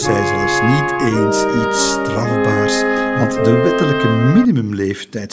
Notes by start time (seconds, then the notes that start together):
0.00 C#3 F4 G#4 C#5
1.10 G3 D#4 A#4 D#5
1.71 C#4
2.22 G#3 C4 G#4
3.34 A3 C5